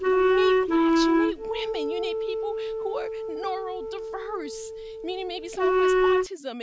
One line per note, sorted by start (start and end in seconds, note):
0.00 0.66 F#4
0.67 1.32 E4
1.32 5.57 A4
5.57 6.22 F#4